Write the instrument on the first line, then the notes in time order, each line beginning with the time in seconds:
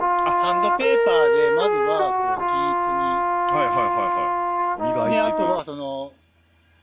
trombone
0.00 F4
0.81 A#4
1.60 G#4
1.97 F#4
2.39 F4
4.78 D#4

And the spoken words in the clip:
あサンドペーパーで、まずは、こう、均一に。はいはいはいはい。磨いていで、く。あとは、その、